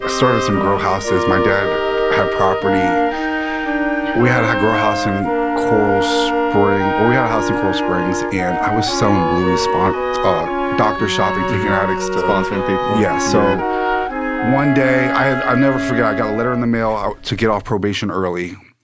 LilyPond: <<
  \new Staff \with { instrumentName = "flute" } { \time 4/4 \tempo 4 = 115 dis''2 d''4 dis''4~ | dis''4 f''4 g''2~ | g''4 f''2.~ | f''4 g''4 gis''2 |
fis''4 gis''4 ais''4 gis''4~ | gis''4 ais''2. | gis''2 fis''4 gis''8 fis''8 | e''1 | }
  \new Staff \with { instrumentName = "oboe" } { \time 4/4 c''4 ais'2.~ | ais'1 | c''2 ais'2~ | ais'1~ |
ais'4 cis''2 dis''4 | cis''2. ais'4 | dis''4 cis''8 b'8 ais'4 gis'4~ | gis'1 | }
  \new Staff \with { instrumentName = "clarinet" } { \time 4/4 g'2 f'4 g'4~ | g'4 d'4 dis'2~ | dis'2 d'2~ | d'4 dis'4 f'8 dis'8 f'4 |
dis'4 f'4 fis'2 | f'4 fis'2.~ | fis'4 f'4 fis'4 dis'4 | cis'1 | }
  \new Staff \with { instrumentName = "bassoon" } { \time 4/4 c'4 g8 gis8 ais4 dis4~ | dis4 ais4 dis'4 d'4 | c'4 gis4 ais2~ | ais4 dis'4 d'2 |
dis'4 cis'8 b8 ais4 b4 | cis'4 fis2. | b4 cis'4 dis'4 c'4 | cis'1 | }
>>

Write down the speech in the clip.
I started some grow houses. My dad had property. We had a grow house in Coral Spring. Well, we had a house in Coral Springs, and I was selling blues, spon- uh, doctor shopping, taking mm-hmm. addicts to sponsoring people. Yeah. So yeah. one day, I I'll never forget. I got a letter in the mail to get off probation early.